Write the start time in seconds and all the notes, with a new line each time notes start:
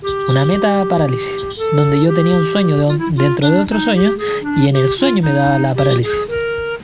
0.01 G4
1.57 A4
2.07 G4
2.86 F4
2.97 E4
3.15 F4
3.39 D4
3.68 D#4
3.94 G4
4.17 G#4
4.41 D4
4.71 G4
4.98 F4
5.19 D#4
5.74 G4
6.01 G#4
6.28 A#4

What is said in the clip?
una meta parálisis, donde yo tenía un sueño de dentro de otro sueño y en el sueño me daba la parálisis.